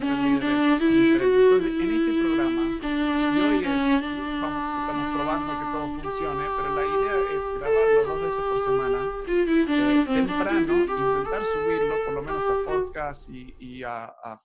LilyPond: \new Staff \with { instrumentName = "viola" } { \time 4/4 \tempo 4 = 149 cis'4 d'4 e'4 fis'4 | e'2. d'4~ | d'4 cis'4 d'2~ | d'2. g'4~ |
g'2. a'4 | g'2. f'8 e'8 | d'4 c'8 d'8 e'8 f'8 g'4 | a'2~ a'8 g'4 fis'8 | }